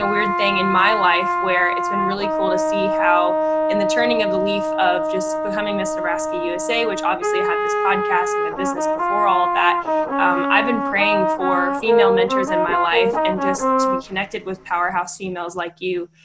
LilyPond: \new Staff \with { instrumentName = "trombone" } { \time 4/4 \tempo 4 = 137 f'1~ | f'4 dis'2.~ | dis'1~ | dis'1~ |
dis'8 gis'2. cis'8 | dis'8 f'2 dis'8 cis'4~ | cis'4 dis'4 cis'4 ais4 | c'8 dis'8 f'8 ais8 dis'8 cis'8 c'4 | }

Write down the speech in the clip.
a weird thing in my life where it's been really cool to see how in the turning of the leaf of just becoming Miss Nebraska USA, which obviously I had this podcast and my business before all of that, um, I've been praying for female mentors in my life and just to be connected with powerhouse females like you